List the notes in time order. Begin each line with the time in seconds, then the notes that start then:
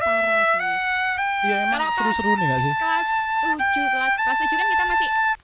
0.00 E5
0.59 F#5
1.17 G5
1.78 A#5
2.37 A5
3.58 G5
4.17 A5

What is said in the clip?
Parah sih. Iya emang seru-seru nih gak sih? Kelas 7, kelas kelas 7 kan kita masih